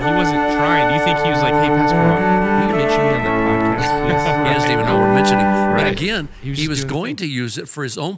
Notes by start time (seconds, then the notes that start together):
0.00 D4 A4 F#5
1.12 D3
1.90 E3
2.18 F#3
2.42 G3
2.71 A3 E5
3.23 A2 C#4
3.77 D3 D4 F#5
4.86 G3 G4 B4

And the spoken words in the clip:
He wasn't trying. Do you think he was like, hey, Pastor Ron, will you mention me on that podcast, please? He doesn't even know we're mentioning. But again, He he was was, doing the going to use it for his own